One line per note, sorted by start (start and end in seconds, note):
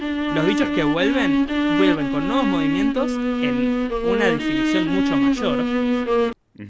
0.00 0.97 D4
0.97 1.45 C#4
1.48 1.96 D4
1.98 2.94 C#4
2.95 3.90 B3
3.90 4.38 A#3
4.39 4.86 D#4
4.86 5.34 C#4
5.36 6.06 B3
6.06 6.30 A#3